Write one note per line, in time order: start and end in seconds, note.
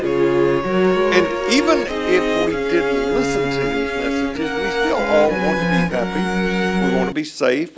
0.00 0.63 C#3
0.00 0.62 F4
0.00 0.64 G#4
0.00 1.87 C#5
0.63 0.94 F#3
0.63 1.25 F#4
0.63 1.87 A#4
0.94 1.25 G#3
1.27 1.87 A#3
1.27 1.39 F4
1.39 1.55 F#4
1.55 1.86 F4
1.87 2.48 C4
1.87 2.51 D#4
1.87 4.33 G#4
1.87 2.49 D#5
2.50 3.11 C#4
2.50 7.12 C#4
2.50 4.36 F5
3.11 3.72 C#3
3.73 4.35 C#4
4.33 4.97 A#3
4.33 4.95 A#4
4.41 4.94 F#5
4.94 5.28 G#3
4.94 5.88 B4
4.94 5.25 F5
5.29 5.57 F#3
5.29 5.90 G#5
5.57 5.88 F3
5.88 7.12 F#3
5.88 7.12 A#4
5.88 7.12 F#5